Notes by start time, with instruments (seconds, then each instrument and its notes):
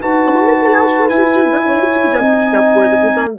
0.00 tuba D#4, trombone F#4, horn B4, trumpet A5
1.09 trombone E4, tuba E4, trumpet G#5
1.66 horn C#5
2.18 tuba C4, trombone D#4, horn D#5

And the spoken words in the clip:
Ama mesela şuna şaşırdım. Yeni çıkacak bir kitap bu arada. Buradan